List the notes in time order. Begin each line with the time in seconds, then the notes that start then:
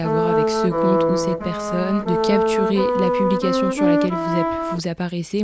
0.03 A3
0.68 E3
1.39 G#3
2.05 A3
2.74 B3
3.41 C4
3.76 D4
4.09 E4